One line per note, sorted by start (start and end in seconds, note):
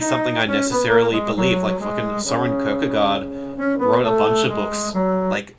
0.00 0.44 D#4
0.47 0.69 C#4
0.70 0.88 B3
0.88 1.10 A#3
1.11 1.34 G#3
1.37 1.79 F#3
1.79 2.24 G#3
2.24 3.57 C#3
3.57 3.78 C#4
3.78 4.01 B3
4.03 4.48 A3
4.48 4.92 G#3
4.93 5.38 F#3